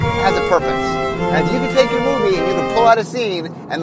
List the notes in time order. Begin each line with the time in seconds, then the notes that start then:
0.00 A#3 A#4 C#5 F5
0.24 G#4
0.58 C4 G4 C5 E5
1.16 F3 A4 F5
1.74 A#3 A#4 D5
2.31 C4 G4 C5 D#5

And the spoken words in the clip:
has a purpose. And if you could take your movie and you could pull out a scene and